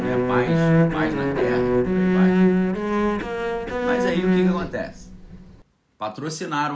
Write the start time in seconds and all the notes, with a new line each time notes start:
0.00 B2
0.46 E3
0.92 D#3
1.13 C#3
1.41 B2
1.85 F#3
2.74 G#3
3.21 A#3
3.70 B3
4.13 F#3